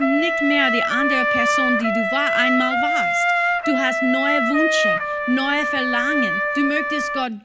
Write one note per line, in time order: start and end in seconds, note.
0.00 0.90 E5
0.90 1.81 D5
1.83 2.70 E5
2.70 3.61 F5
3.63 4.53 E5
4.53 4.98 D#5
4.99 7.24 D5